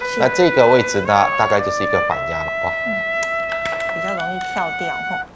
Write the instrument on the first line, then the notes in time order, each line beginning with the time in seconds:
trumpet
0.00 B4
1.05 C#5
1.58 D5
2.10 E5
4.18 F#5